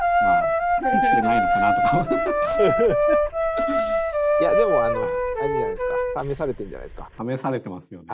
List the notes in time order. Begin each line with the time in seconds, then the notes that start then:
0.00 F5
0.41 E5
0.59 F5
0.82 G5
1.22 F5
2.05 E5
2.26 D5
2.46 E5
2.87 D5
3.32 E5
4.12 D5
4.93 B4
5.35 A4
5.77 B4